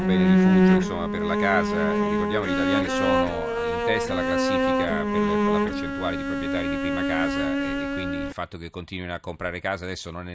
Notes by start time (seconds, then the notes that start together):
0.00 F#3
0.81 G#3
2.44 C#4
2.86 C4
3.28 A#3
4.08 C4
4.88 G#3
5.68 C#4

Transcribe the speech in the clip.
bene rifugio, insomma, per la casa. Ricordiamo che gli italiani sono in testa alla classifica per, la percentuale di proprietari di prima casa e, e quindi il fatto che continuino a comprare casa adesso non è